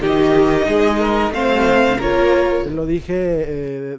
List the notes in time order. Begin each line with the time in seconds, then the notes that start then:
0.00 D#3 D#4 G4 D#5
0.67 G#3 G#4
0.99 A#4
1.30 A3 C4 C5 F5
1.97 A#3 F4 A#4 C#5